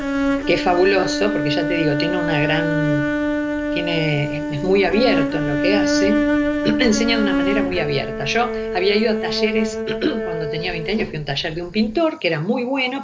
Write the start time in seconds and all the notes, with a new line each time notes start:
0.00 C#4
0.42 D4
4.91 C#4
5.30 D4
6.91 C#4
7.74 A3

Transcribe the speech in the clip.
que es fabuloso, porque ya te digo, tiene una gran, tiene, es muy abierto en lo que hace, enseña de una manera muy abierta. Yo había ido a talleres cuando tenía 20 años, fui a un taller de un pintor que era muy bueno,